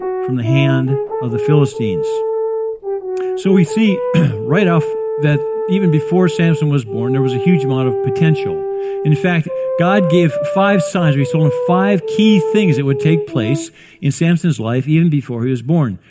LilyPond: \new Staff \with { instrumentName = "horn" } { \time 4/4 \tempo 4 = 140 fis'4 e'4 gis'8 a'8 gis'4 | a'2~ a'8 g'8 fis'4 | gis'8 a'8 b'4 a'2~ | a'1 |
g'1~ | g'2 c''2 | d''4. c''8 b'2 | a'2 gis'4 e'4 | }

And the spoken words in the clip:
from the hand of the Philistines. So we see right off that even before Samson was born, there was a huge amount of potential. In fact, God gave five signs, he told him five key things that would take place in Samson's life even before he was born.